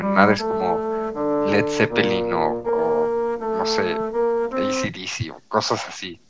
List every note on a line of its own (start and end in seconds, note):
0.00 0.38 G3
0.38 1.12 A3
1.13 1.88 D3
1.89 2.64 A#2
2.64 3.39 A#3
3.39 4.11 A3
4.11 4.49 A#3
4.50 4.88 C4